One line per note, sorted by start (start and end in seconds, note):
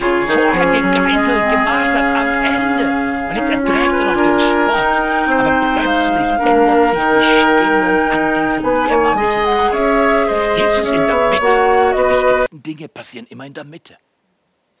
0.00 0.26 C#3
0.00 0.27 F4
0.00 3.58 G#4
0.00 1.11 C#5
0.27 0.53 D#3
0.27 0.55 D#4
0.53 0.80 F3
0.53 1.40 C#4
0.82 1.09 F#3
1.11 1.66 G#3
1.11 1.67 D#5
1.41 1.66 C4
1.66 3.33 C#3
1.66 3.32 C#4
1.66 3.61 F5
3.32 4.14 C#4
3.32 3.60 D#4
3.62 4.71 F4
3.62 3.92 C#5
3.62 4.72 G#5
3.92 4.16 B4
4.14 4.70 D4
4.14 5.28 A#4
4.71 6.37 D#4
4.71 5.26 D#4
4.71 5.83 G5
5.26 5.81 C4
5.26 6.38 C5
5.83 6.38 G#3
5.83 6.94 F5
6.37 6.96 A#3
6.37 6.93 D4
6.37 8.61 A#4
6.94 8.05 D#3
6.94 9.16 D#4
6.94 8.60 G5
8.05 8.61 D#4
8.61 8.89 B3
8.61 8.88 B4
8.61 9.45 G#5
8.88 9.13 A#3
8.88 9.16 C#5
9.13 9.69 G#3
9.13 11.38 G#4
9.13 9.71 D#5
9.45 9.72 F#5
9.71 10.28 C#4
9.71 10.26 C#5
9.71 10.28 E5
10.26 10.81 G#3
10.26 10.82 C5
10.26 10.84 D#5
10.81 11.09 C#4
10.81 11.95 C#5
10.81 11.40 E5
11.09 11.37 B3
11.40 11.94 A#3
11.40 12.46 F#4
11.40 11.92 F#5
11.92 12.46 B3
11.92 12.46 B4
11.92 12.46 D#5